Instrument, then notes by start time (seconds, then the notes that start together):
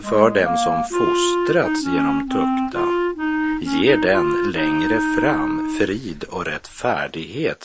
clarinet
0.00 G#3
0.42 A#3
0.90 F4
1.60 D#4
1.81 C#4
2.25 C4
2.72 F4
3.14 D#4
3.62 C#4
3.83 D#4
4.11 F4
4.53 D#4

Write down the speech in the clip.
för dem som fostrats genom tuktan ger den längre fram frid och rättfärdighet